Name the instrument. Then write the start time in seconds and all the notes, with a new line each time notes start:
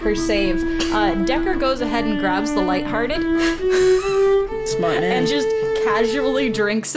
viola
0.00 E4
1.77 D4
3.13 E4
3.59 F#4
4.01 G4
4.48 A4